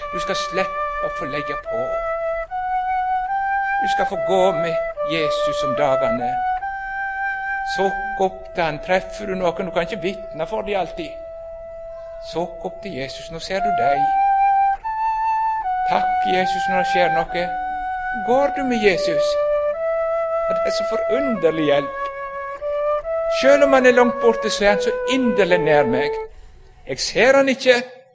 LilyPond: \new Staff \with { instrumentName = "flute" } { \time 4/4 \tempo 4 = 73 d''2 e''4 fis''4 | g''4 e''4 d''4 e''8 fis''8 | g''2 e''2~ | e''1~ |
e''8 f''8 g''4 a''4 fis''4 | g''4 fis''2 d''4 | e''2 cis''4. d''8 | e''4 cis''4 b'4 a'4 | }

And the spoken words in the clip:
Du skal slippe å få legge på. Du skal få gå med Jesus om dagene. Sukk opp til han. Treffer du noen Du kan ikke vitne for dem alltid. Sukk opp til Jesus. Nå ser du deg. Takk, Jesus, når det skjer noe. Går du med Jesus? Det er så forunderlig hjelp. Selv om han er langt borte, så er han så inderlig nær meg. Jeg ser han ikke,